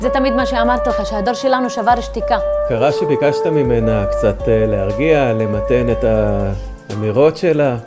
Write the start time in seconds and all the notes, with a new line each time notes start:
0.01 C#5
0.54 D5
1.08 C#5
2.18 D5
2.72 A4
3.80 D5
4.37 C#5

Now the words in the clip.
זה תמיד מה שאמרתי לך, שהדור שלנו שבר שתיקה. קרה שביקשת ממנה קצת אה, להרגיע, למתן את האמירות שלה.